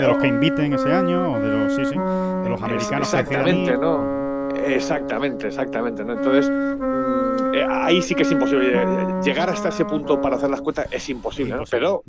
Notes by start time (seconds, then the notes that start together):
0.00 C#4
0.70 C4
1.30 C#4
1.94 F#3
2.60 G#3
3.25 C#3
6.12 C#4
6.79 C4
8.08 C#4
8.72 F#3
9.36 G#3
10.01 C#3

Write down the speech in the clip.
de los que inviten ese año, o de los, sí, sí, de los americanos exactamente, ¿no? Exactamente, exactamente, ¿no? Entonces, mm, eh, ahí sí que es imposible. Llegar hasta ese punto para hacer las cuentas es imposible, ¿no? Pero,